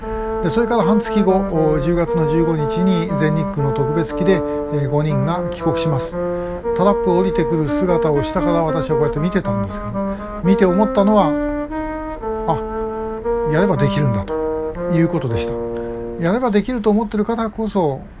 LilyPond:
\new Staff \with { instrumentName = "bassoon" } { \time 4/4 \tempo 4 = 118 a4. ais8 a8 g8 f4 | ais4 a4 g4 a4 | d2 g8 f8 e4 | f4 ais2 d'8 ais8 |
dis'8 d'8 c'8 ais8 gis8 g8 gis8 g8 | gis8 ais8 c'4 d'4 dis'4 | a2 ais4 g4 | dis4 f4 ais,2 | }